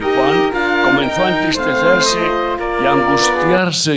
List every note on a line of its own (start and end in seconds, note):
0.00 0.51 D#4
0.00 0.52 G4
0.00 1.54 A#4
0.00 0.53 D#5
0.52 1.05 D4
0.52 1.02 F4
0.52 1.00 F5
1.00 1.54 D#4
1.00 1.52 G5
1.54 2.58 A3
1.54 2.09 C4
1.54 2.57 C5
1.54 2.05 F5
2.05 3.58 F4
2.05 2.57 D#5
2.58 3.20 A#3
2.58 3.35 A#4
2.58 3.58 D5
3.20 3.58 B3
3.35 3.58 G#4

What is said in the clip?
y Juan, comenzó a entristecerse y a angustiarse